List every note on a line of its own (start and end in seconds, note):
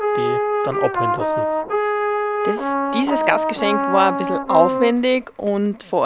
0.00 0.70 G#4
0.71 0.94 G4
0.94 1.18 F4
1.19 1.66 D#4
1.70 2.58 G#4
2.58 3.05 C#4
3.09 3.56 D#4
3.56 4.46 C#4
4.46 4.93 C4